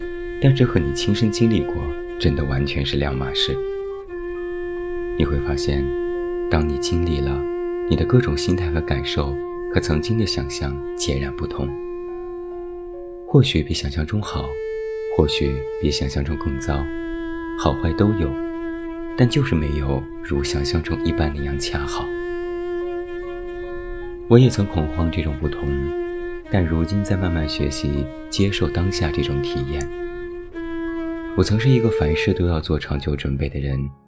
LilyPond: \new Staff \with { instrumentName = "viola" } { \time 4/4 \tempo 4 = 59 f'2. g'4 | f'1~ | f'1~ | f'2 a'2 |
e'1 | f'8 e'8 f'2. | dis'4 f'4 dis'2 | f'2 e'4 a'4 | }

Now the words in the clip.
但这和你亲身经历过，真的完全是两码事。你会发现，当你经历了，你的各种心态和感受和曾经的想象截然不同。或许比想象中好，或许比想象中更糟，好坏都有，但就是没有如想象中一般那样恰好。我也曾恐慌这种不同，但如今在慢慢学习接受当下这种体验。我曾是一个凡事都要做长久准备的人，